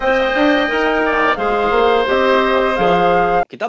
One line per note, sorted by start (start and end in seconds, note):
0.00 0.30 C4
0.00 0.68 C5
0.00 1.01 D#5
0.00 1.35 G5
0.35 0.69 D4
0.68 1.37 D#4
0.68 1.36 A#4
1.05 1.37 D5
1.35 1.70 G#3
1.35 2.05 G#4
1.35 3.43 C5
1.35 2.04 F5
1.70 2.05 A#3
2.06 2.78 C4
2.06 2.75 G4
2.06 2.76 D#5
2.75 3.43 F3
2.75 3.43 G#4
2.75 3.43 F5